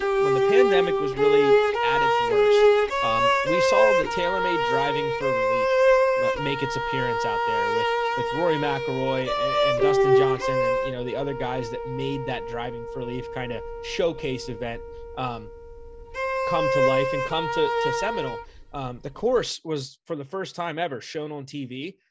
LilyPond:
\new Staff \with { instrumentName = "violin" } { \time 4/4 \tempo 4 = 104 g'2 gis'4 ais'4 | gis'4 cis''4 c''4 ais'4~ | ais'4 c''2 ais'4~ | ais'1 |
d''4 g'4 c''4 ais'4~ | ais'1~ | ais'1 | c''2 ais'2 | }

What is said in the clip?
when the pandemic was really at its worst, um, we saw the TaylorMade driving for relief make its appearance out there with with Rory McIlroy and, and, Dustin Johnson and you know the other guys that made that driving for relief kind of showcase event um, come to life and come to to Seminole. Um, the course was for the first time ever shown on TV.